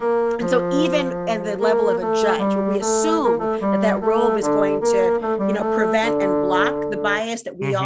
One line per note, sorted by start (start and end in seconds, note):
0.00 0.38 A#3
0.40 1.59 F3
1.59 1.99 A#3
2.01 2.37 A3
2.37 2.77 G3
2.80 3.20 A3
3.23 3.38 A#3
3.38 3.58 A3
3.60 4.00 G3
4.00 4.40 A3
4.40 4.80 D3
4.80 5.20 A#3
5.21 5.37 A3
5.37 5.57 G3
5.58 5.98 A3
6.01 7.20 D3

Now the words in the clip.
And so, even at the level of a judge, where we assume that that robe is going to, you know, prevent and block the bias that we mm-hmm.